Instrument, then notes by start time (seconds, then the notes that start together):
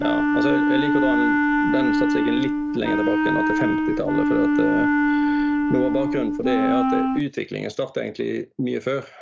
clarinet
0.00 D4
2.82 D#4
4.02 D4
6.40 C4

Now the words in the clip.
Ja, altså jeg liker å dra den statistikken litt lenger tilbake enn til 50-tallet. for at noe av bakgrunnen for det er at utviklingen starter egentlig mye før.